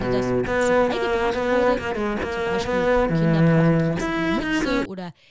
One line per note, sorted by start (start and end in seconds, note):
0.00 0.44 B2
0.47 0.91 B3
0.91 1.34 A#3
1.34 1.78 B3
1.78 1.95 A#3
1.95 2.17 G#3
2.22 2.65 A#3
2.65 3.09 B3
3.09 3.97 E3
4.00 4.41 E4
4.41 4.63 D#4
4.64 4.85 C#4